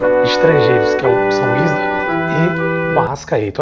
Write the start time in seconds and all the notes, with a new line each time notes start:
0.00 B3 D4 F#4
0.50 A3
1.02 G3 D4 G4 B4
1.57 F#3
2.06 E3 E4
2.58 G4 B4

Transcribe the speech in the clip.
estrangeiros, que, é o, que são o Isla e o Arrascaeta.